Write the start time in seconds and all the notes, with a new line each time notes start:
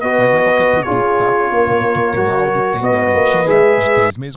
0.00 B3 F#4 B4 D#5
0.82 C#4 F4 G#4 C#5
1.50 A#3 A#4
2.15 F#3 F#4
2.80 B3 B4 D#5
3.14 A#3
3.45 G#3 G#4 E5